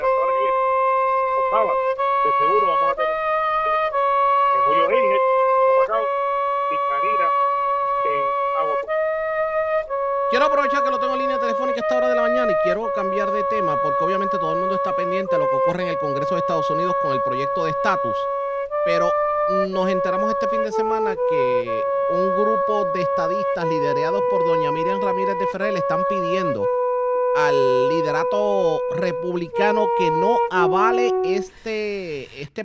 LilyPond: \new Staff \with { instrumentName = "saxophone" } { \time 4/4 \tempo 4 = 61 c''2 cis''4 dis''4 | cis''4 c''4 cis''2~ | cis''4 dis''4 cis''2 | dis''4 cis''2~ cis''8 c''8 |
cis''2. d''4 | cis''4 a'8 b'8 cis''2 | b'2 cis''4 b'4~ | b'2 ais'4 fis'4 | }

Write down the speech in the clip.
la semana que viene o sábado, de seguro vamos a tener de nuevo. En Julio Heigel, en Omacao y Karina en Agua Puerta. Quiero aprovechar que lo tengo en línea telefónica a esta hora de la mañana y quiero cambiar de tema porque obviamente todo el mundo está pendiente a lo que ocurre en el Congreso de Estados Unidos con el proyecto de estatus. Pero nos enteramos este fin de semana que un grupo de estadistas liderados por doña Miriam Ramírez de Ferrer le están pidiendo al liderato republicano que no avale este, este